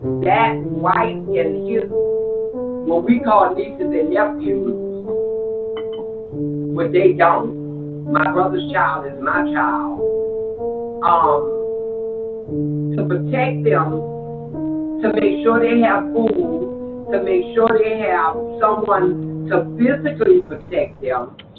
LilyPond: \new Staff \with { instrumentName = "tuba" } { \time 4/4 \tempo 4 = 95 c8 d8 e8 f8 g4 a4 | b4 cis'4 d'4 g4 | a2 d2~ | d8. d'4 cis'4 d'4 a16~ |
a8. ais4 a2 d16~ | d2 ais4 dis'4 | d'2 b4 ais4 | a4 ais4 dis2 | }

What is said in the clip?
that wife and his, what we call nieces and nephews, what they don't. My brother's child is my child. Um, to protect them to make sure they have food, to make sure they have someone to physically protect them.